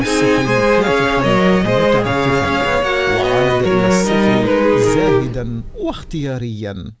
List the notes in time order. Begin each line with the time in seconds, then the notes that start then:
0.00 C4 D#4 G#4 G#5
0.44 G#3 G#4 C5
0.81 C#4 C#5 F5
1.23 F#3 A#4 D#5
1.63 G#3 G#4 C5
2.04 C#3 C#5 F5
2.44 C#4
2.64 B3
2.82 A#3 F#4 F#5
3.21 B3 D#5
3.44 B4
3.63 F#3 A#4 C#5
4.04 G3 D#4 D#5
4.41 G#3 B4
4.61 G#4
4.83 D#3 A#4
5.04 G4